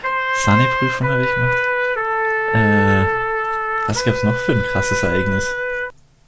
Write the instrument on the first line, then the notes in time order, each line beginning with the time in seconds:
trumpet
0.03 C5
1.01 B4
1.95 A4
3.94 B4